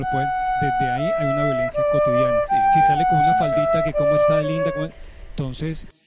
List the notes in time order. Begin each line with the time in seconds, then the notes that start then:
0.00 F#5
0.97 E5
1.73 D5
2.48 G5
2.94 F#5
3.41 E5
3.93 D5
4.41 C#5